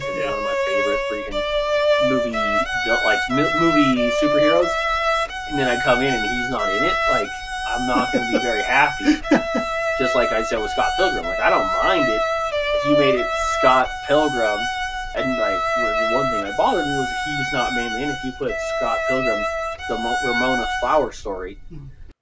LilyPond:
\new Staff \with { instrumentName = "violin" } { \time 4/4 \tempo 4 = 91 cis''2 d''4. e''8 | fis''4 e''4 d''4 e''4 | fis''2 e''4 fis''4~ | fis''2 e''2 |
fis''4 e''2 d''4 | e''4 fis''2 e''4~ | e''4 fis''2. | e''2 fis''2 | }